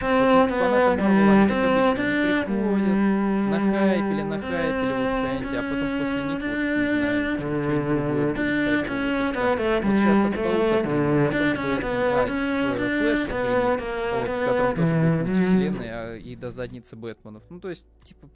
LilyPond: \new Staff \with { instrumentName = "cello" } { \time 4/4 \tempo 4 = 122 c'4 b4 g4 c'4 | d'4 g2.~ | g4 c'2 cis'4~ | cis'4 d'2 d4~ |
d4 d'4 cis'4 b8 a8 | g4 a4 d4 d'8 cis'8 | b4 cis'4 d'4 b4 | ais4 b4 e4 fis4 | }